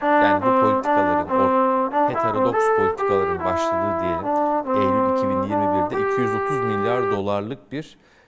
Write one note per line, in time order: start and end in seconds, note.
0.01 0.41 D4
0.41 0.83 C4
0.83 1.25 D4
1.28 1.91 C4
1.91 2.12 D4
2.14 2.33 E4
2.33 2.52 C4
2.52 2.94 A4
2.98 3.39 G4
3.39 4.23 E4
4.23 4.64 D4
4.64 5.48 C4
5.48 5.91 D4
5.93 7.19 G4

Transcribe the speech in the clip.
Yani bu politikaların, heterodoks politikaların başladığı diyelim Eylül 2021'de 230 milyar dolarlık bir